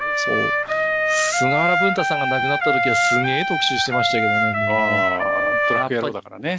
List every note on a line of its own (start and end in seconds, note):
0.00 0.65 D5
0.67 1.31 D#5
1.31 1.96 F5
1.97 2.61 G5
2.61 3.23 F5
3.23 3.88 G5
3.91 4.53 F5
4.53 5.18 E5
5.19 5.83 D5